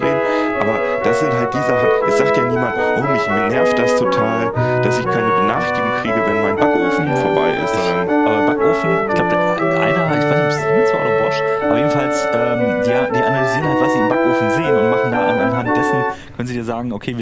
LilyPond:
<<
  \new Staff \with { instrumentName = "trumpet" } { \time 4/4 \tempo 4 = 119 e''2. dis''4 | e''4 fis''4 e''4 dis''4 | cis''4 b'4 cis''4 d''4 | e''4 fis''4 g''2 |
fis''4 e''4 d''4 e''4 | fis''4 e''2 fis''4~ | fis''4. g''8 a''4 ais''4 | g''4 fis''4 g''8. fis''16 a''4 | }
  \new Staff \with { instrumentName = "horn" } { \time 4/4 b'4 cis''2 b'4~ | b'4 a'4 gis'8 ais'8 b'4~ | b'8 ais'8 fis'4 ais'4 b'4 | a'2 g'4 a'4~ |
a'2~ a'8 b'8 cis''4 | d''4 cis''2 d''4~ | d''2 e''4 b'4~ | b'4 c''4 b'4 a'4 | }
  \new Staff \with { instrumentName = "trombone" } { \time 4/4 gis'2 fis'2 | e'4. dis'8 e'8 fis'8 gis'4 | cis'4 dis'4 fis'2 | e'4 d'8 cis'8 d'4 e'4 |
d'4 cis'4 d'4 g'4 | a'1~ | a'4 b'4 a'8 g'8 fis'4 | e'2 d'8 e'8 fis'4 | }
  \new Staff \with { instrumentName = "tuba" } { \time 4/4 e'8 dis'8 cis'8 b8 ais4 b8 a8 | gis4 a8 b8 cis'4 b4 | fis4 b,4 fis4 b4 | cis'4 d'4 b4 cis'4 |
d'4 a8 g8 f4 e4 | d4 a2 d'4 | cis'4 b4 cis'4 dis'4 | e'4 a4 b8 c'8 d'8 cis'8 | }
>>